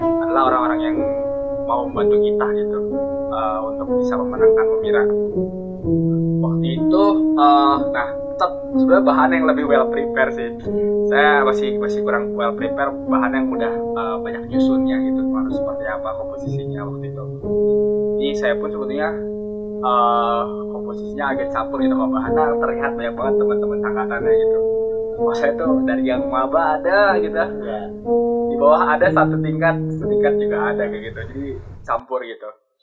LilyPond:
\new Staff \with { instrumentName = "tuba" } { \time 4/4 \tempo 4 = 62 e'8 dis'8 cis'4 gis4 cis'4 | b8 a8 gis8 fis8 e4 dis'4 | cis'4 c'4 ais4 gis4~ | gis4 cis'8 c'8 ais4 c'4 |
cis'4 cis4 gis2~ | gis2 cis'8 c'8 ais4 | gis4 a4 ais8 c'8 cis'4 | gis4 ais4 dis4 gis4 | }